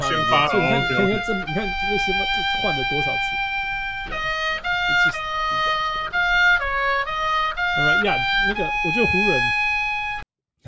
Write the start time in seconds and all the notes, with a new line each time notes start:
0.01 D#5
0.49 F5
1.46 G5
4.11 D#5
4.63 F5
5.12 D#5
6.12 F5
6.59 C#5
7.05 D#5
7.56 F5
8.05 G5
8.54 G#5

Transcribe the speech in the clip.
先发。所以你看，你看这么，你看这个先发这换了多少次？Yeah，Yeah，it's just disaster all over the place。All right，Yeah，那个我觉得湖人